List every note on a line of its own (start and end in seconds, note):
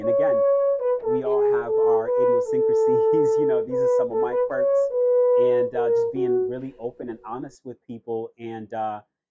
0.00 0.79 C#5
0.79 0.99 B4
1.02 1.22 A4
1.22 1.63 G#4
1.65 2.04 A4
2.04 2.45 B4
2.45 3.68 A4
3.69 4.10 B4
4.10 4.29 A4
4.29 4.50 B4
4.50 4.90 C#5
4.90 5.72 B4
5.74 6.14 A#4
6.14 6.55 F#4